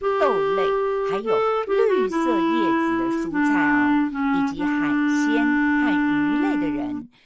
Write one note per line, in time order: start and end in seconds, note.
0.01 1.23 G4
1.23 1.65 A4
1.66 1.87 G4
1.87 2.08 F#4
2.09 3.30 E4
3.30 4.10 D4
4.10 4.52 C#4
4.57 7.02 D4